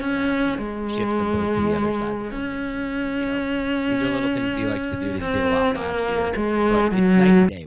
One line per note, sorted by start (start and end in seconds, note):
0.00 0.58 C#4
0.58 2.31 G#3
2.31 5.19 C#4
5.20 5.75 C4
5.75 6.33 A#3
6.36 6.91 G#3
6.91 7.48 F#3